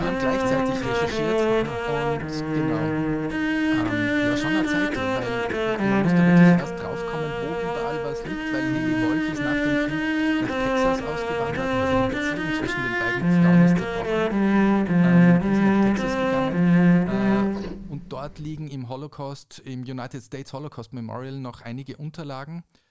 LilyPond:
\new Staff \with { instrumentName = "cello" } { \time 4/4 \tempo 4 = 109 c'4. ais8 a4 ais4 | dis2 dis'4 d'4 | dis'8 d'8 c'8 ais8 a8 g8 f4 | ais2. dis'4~ |
dis'4 d'4 dis'4 c'4 | ais4 c'4 d'8 dis'8 f'4 | f4 ais8 a8 g4 f4 | g4 c'4 f4 g4 | }